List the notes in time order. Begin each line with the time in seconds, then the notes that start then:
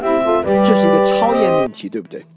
0.00 C4 E4 G4 E5
0.22 F4 A4
0.43 G3 G4 B4 D5
1.24 C4 C5
1.31 D#5